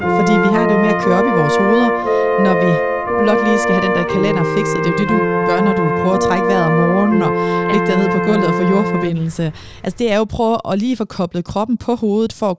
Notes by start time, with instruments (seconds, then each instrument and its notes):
0.00 tuba F3, trombone F4, horn A4, trumpet F5
0.53 trumpet D#5
1.00 tuba A#3, horn A#4, trumpet D5
2.02 tuba A3, horn C5, trumpet D#5
3.06 tuba A#3, horn A#4, trumpet D5
4.07 tuba D#3, trombone G4, trumpet C5
5.07 tuba F3, trombone F4, horn A4
6.09 tuba A#3, horn A#4, trumpet D5
7.08 tuba F3, horn A4, trumpet C5